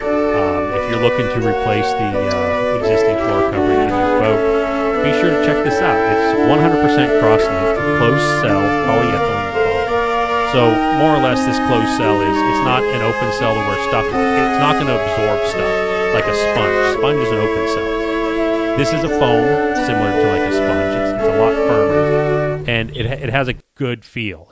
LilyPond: <<
  \new Staff \with { instrumentName = "flute" } { \time 4/4 \tempo 4 = 85 d''2 fis''4 d''4 | e''4 fis''4 e''2 | g''4 fis''4 e''4 d''4 | f''2. g''4 |
gis''4 ais''4 gis''2 | fis''4 e''4 dis''2 | cis''2 e''4 fis''4~ | fis''4 e''4. d''4. | }
  \new Staff \with { instrumentName = "viola" } { \time 4/4 a'4 b'4 cis''4 b'4 | a'8 g'8 fis'8 gis'8 a'2~ | a'1 | d''4. c''8 d''4 dis''4~ |
dis''4. cis''8 c''4 cis''4 | dis''4 cis''2 c''4 | cis''2. a'4 | b'2 a'2 | }
  \new Staff \with { instrumentName = "cello" } { \time 4/4 fis'1 | e'4 a8 b8 cis'4 d'4 | e'4. d'4 cis'8 f'4 | a'4 ais'2. |
dis'2 gis'2 | a'8 gis'4. a'4 gis'8 fis'8 | e'2. d'4~ | d'2 cis'4 fis'4 | }
  \new Staff \with { instrumentName = "tuba" } { \time 4/4 d'4 b4 ais4 b4 | cis'4 d'4 a4 b4 | cis'4 d'4 a4 d4 | d'8 c'8 ais8 a8 ais4 dis'4 |
c'4 g4 gis4 cis'4 | c'4 cis'4 fis4 gis4 | a2. d'8 cis'8 | b8 a8 g4 a4 d4 | }
>>